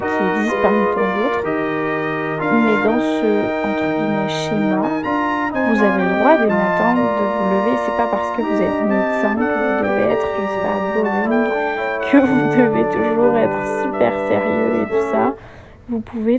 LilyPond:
<<
  \new Staff \with { instrumentName = "trumpet" } { \time 4/4 \tempo 4 = 125 dis''2 d''4 dis''4~ | dis''4 f''4 g''2~ | g''2 gis''8 ais''4 gis''8~ | gis''8 g''4 a''4 ais''4.~ |
ais''2~ ais''8 a''4 fis''8~ | fis''8 g''8 ais''2 a''8 g''8~ | g''4 fis''4. d''4 b'8~ | b'4 e''2. | }
  \new Staff \with { instrumentName = "horn" } { \time 4/4 ais'4 b'4 ais'2~ | ais'1~ | ais'2.~ ais'8 c''8 | d''8 dis''2 d''4.~ |
d''4. dis''2 d''8~ | d''1~ | d''8 cis''4 a'2 g'8~ | g'8 a'8 b'2 a'8 g'8 | }
  \new Staff \with { instrumentName = "trombone" } { \time 4/4 fis'4 f'2 g'4~ | g'4 f'4 dis'2~ | dis'2~ dis'8 f'4 dis'8 | f'8 g'4 f'2~ f'8~ |
f'4. g'2 a'8~ | a'8 g'2~ g'8 fis'8 e'8 | d'8 e'4 d'2~ d'8~ | d'2. cis'4 | }
  \new Staff \with { instrumentName = "tuba" } { \time 4/4 dis'4 gis4 ais4 dis4~ | dis4 d'4 dis'2 | dis4. dis'4 d'4 c'8~ | c'4. f4 ais4.~ |
ais4. dis'8 d'8 c'4 d'8 | c'8 b8 a8 g8 fis8 g4 a8~ | a4. d4 fis4 g8~ | g2. a4 | }
>>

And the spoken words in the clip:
qui existe parmi tant d'autres. Mais dans ce entre guillemets schéma, vous avez le droit des matins de vous lever. C'est pas parce que vous êtes médecin que vous devez être, je sais pas, boring que vous devez toujours être super sérieux et tout ça. Vous pouvez